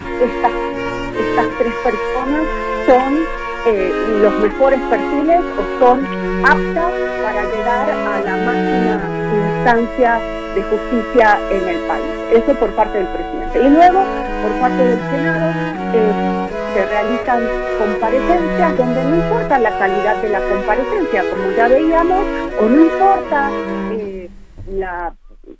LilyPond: <<
  \new Staff \with { instrumentName = "flute" } { \time 4/4 \tempo 4 = 80 ais'4. c''8 cis''4 c''4 | cis''4 dis''4 gis'4 cis''4~ | cis''4 dis''4 e''4 fis''4 | gis''4 e''2.~ |
e''4 fis''2. | gis''4 fis''4 e''4 dis''4 | cis''8 dis''8 e''4 fis''4 dis''8 cis''8 | b'4 cis''4 dis''4 cis''4 | }
  \new Staff \with { instrumentName = "violin" } { \time 4/4 f'4 ais'8 a'8 ais'4 c''4~ | c''8 ais'8 gis'8 fis'8 f'4 fis'4 | ais'4 b'2 a'4 | gis'4 cis''2.~ |
cis''2 b'2~ | b'4 ais'4 b'8 cis''8 b'4~ | b'2 cis''4 b'8 ais'8 | gis'4. ais'8 b'4 ais'4 | }
  \new Staff \with { instrumentName = "cello" } { \time 4/4 cis'4. dis'8 f'2~ | f'4 dis'4 cis'2 | fis'2 b8 cis'8 dis'4 | e'1~ |
e'2 dis'8 cis'8 dis'4 | e'8 dis'8 cis'4 gis'4 fis'4 | e'8 fis'8 gis'4 fis'2 | gis'8 fis'8 e'4 fis'4 e'4 | }
  \new Staff \with { instrumentName = "cello" } { \time 4/4 ais4 ais,4 ais4 a4 | ais4 c'4 cis'4 ais4 | fis4 b4 gis4 fis4 | e4 a2.~ |
a2 b8 a8 gis8 fis8 | e4 fis4 gis8 ais8 b8 ais8 | gis8 fis8 e4 ais4 b4 | e'8 dis'8 cis'4 b4 gis8 g8 | }
>>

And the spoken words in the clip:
estas, estas tres personas son eh, los mejores perfiles o son aptas para llegar a la máxima instancia de justicia en el país. Eso por parte del presidente. Y luego, por parte del Senado, eh, se realizan comparecencias donde no importa la calidad de la comparecencia, como ya veíamos, o no importa eh, la,